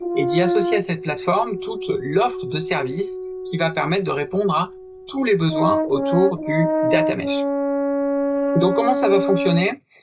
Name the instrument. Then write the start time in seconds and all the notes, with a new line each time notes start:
horn
0.00 F4
0.83 F#4
5.47 D#4
5.91 C#4
6.35 D#4
7.16 C#4